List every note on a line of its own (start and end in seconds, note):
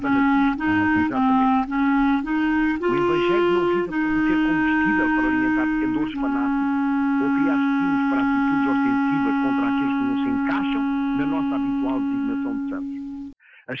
0.00 0.56 C#4
0.56 1.10 D#4
1.10 1.65 C4
1.67 2.22 C#4
2.22 2.78 D#4
2.79 3.88 F4
3.88 6.10 D#4
6.12 13.33 C#4